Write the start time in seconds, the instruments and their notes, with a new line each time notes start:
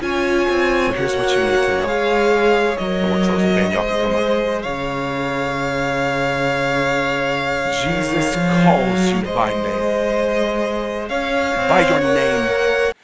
0.00 cello C#4, viola F4, violin C#5 G#5
0.48 cello C4
0.93 cello A#3, viola F#4, violin F#5
1.83 cello G#3, viola G#4, violin F5
2.77 cello F#3, viola A#4, violin D#5
3.69 cello G#3, viola G#4, violin C5
4.62 cello C#3, violin C#5 F5
7.86 cello D#3
8.34 cello F3
8.76 cello F#3
9.24 cello G#3, violin C5 D#5
11.08 cello C#4, violin C#5 F5
11.55 cello C4
12.01 cello A#3, viola A#4, violin F#5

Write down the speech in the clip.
So here's what you need to know. And we're closing. Van, y'all can come up. Jesus calls you by name. By your name.